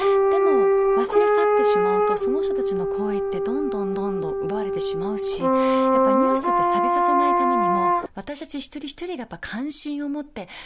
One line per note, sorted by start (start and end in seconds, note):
0.00 1.07 G4
1.12 2.18 G#4
2.18 5.39 G4
5.39 6.42 C4
6.42 8.03 F4